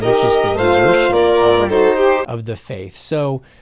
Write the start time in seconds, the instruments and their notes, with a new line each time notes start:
0.00 bassoon D#3, saxophone G4, violin A#4 D#5
0.53 bassoon A3, saxophone F4, violin C5 F5
1.10 bassoon A#3, violin A#4 D5
1.69 bassoon D#4, saxophone F#4, violin A4 C5
1.97 violin G4, saxophone G4